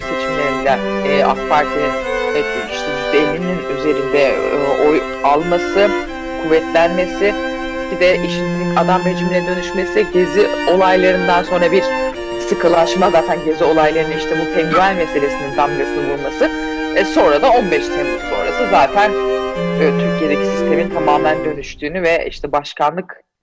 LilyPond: <<
  \new Staff \with { instrumentName = "violin" } { \time 4/4 \tempo 4 = 89 e''4 d''4 e''4 fis''4 | g''4 e''2. | f''4 g''2. | a''2. ais''4 |
g''4 a''4 ais''2 | g''2 gis''2 | g''2 gis''8 g''16 gis''16 f''4 | dis''4 d''2 c''4 | }
  \new Staff \with { instrumentName = "violin" } { \time 4/4 c''4 b'4 c''2 | d''4 c''2.~ | c''8 b'8 c''2.~ | c''2. d''4 |
ais'4 c''4 d''2 | ais'2 c''4 ais'4~ | ais'2~ ais'8 c''8 d''4 | c''2 b'4 g'4 | }
  \new Staff \with { instrumentName = "viola" } { \time 4/4 g'2. a'4 | g'1 | f'4 e'2. | f'1 |
dis'2 f'2 | dis'2. f'4 | dis'2 f'4 d'16 gis'16 d'8 | g'4 gis'4 g'8 f'8 e'4 | }
  \new Staff \with { instrumentName = "cello" } { \time 4/4 c'4 g4 c'4 b8 a8 | b4 c'2. | d'4 c'2. | f2 f'4 d'4 |
dis'8 cis'16 d'16 c'4 ais2 | dis4 dis'8 d'8 c'4 d'4 | dis'2 d'4 b4 | c'4 f4 g4 c4 | }
>>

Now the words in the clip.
seçimlerinde e, AK Parti'nin e, işte %50'nin üzerinde e, oy alması, kuvvetlenmesi, gitgide işin tek adam rejimine dönüşmesi, gezi olaylarından sonra bir sıkılaşma zaten gezi olaylarının işte bu penguen meselesinin damgasını vurması. E, sonra da 15 Temmuz sonrası zaten e, Türkiye'deki sistemin tamamen dönüştüğünü ve işte başkanlık